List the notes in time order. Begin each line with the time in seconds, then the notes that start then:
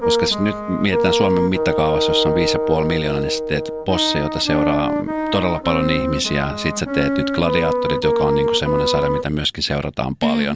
0.00 A#3
0.29 G#3
0.90 A#3
1.53 D#3
3.86 D#4
4.45 D4
5.05 D#4
5.62 C4
6.23 G#3
6.84 C#4
7.43 B3
8.01 A#3
8.63 B3